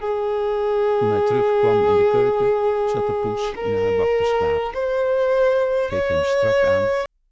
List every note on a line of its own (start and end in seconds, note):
0.00 3.53 G#4
3.55 4.73 A#4
4.74 5.90 C5
5.90 7.06 C#5